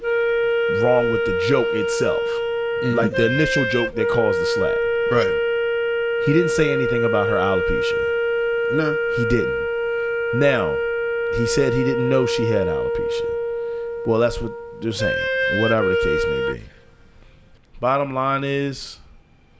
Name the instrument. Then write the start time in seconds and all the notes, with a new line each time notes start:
clarinet
0.00 A#4
3.12 C5
3.92 A#4
14.99 C5
15.78 A#4